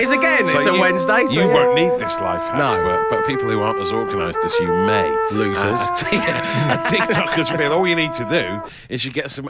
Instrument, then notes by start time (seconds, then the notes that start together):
trombone
0.03 C4
1.36 B3
2.00 E4
2.66 A4
3.32 G4
4.34 A4
4.51 A#4
4.66 A4
5.33 G4
5.70 F4
6.02 E4